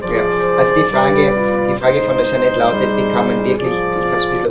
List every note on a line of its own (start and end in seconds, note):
0.00 0.90 F3
0.00 0.91 G#4
0.00 0.90 C5
0.00 1.80 D5
0.90 1.80 G3
0.90 1.35 G4
0.90 1.77 B4
1.35 1.80 F4
1.77 2.71 G#3
1.77 3.60 D#4
1.77 2.67 C5
1.77 3.57 C5
2.69 3.59 G3
2.69 4.46 G#4
3.57 4.46 F3
3.57 4.46 F4
3.57 4.46 D5